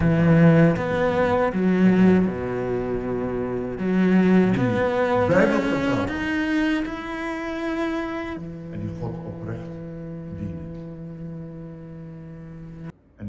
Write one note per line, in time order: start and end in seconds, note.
0.00 0.76 E3
0.76 1.52 B3
1.53 2.26 F#3
2.26 3.78 B2
3.78 4.54 F#3
4.56 5.32 B3
5.32 6.08 C#4
6.08 6.84 D#4
6.85 8.36 E4
8.36 12.90 E3